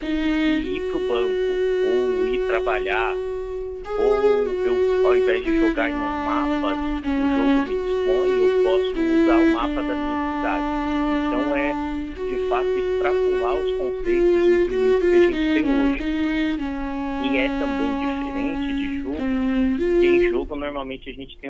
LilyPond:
\new Staff \with { instrumentName = "viola" } { \time 4/4 \tempo 4 = 94 dis'4 fis'2.~ | fis'2 gis'4 fis'4~ | fis'8 e'8 d'2 cis'4 | fis'2 e'4 d'4~ |
d'2. fis'4~ | fis'2 f'4 fis'8 f'8 | dis'8 cis'8 dis'4 cis'2~ | cis'2 c'4 f'4 | }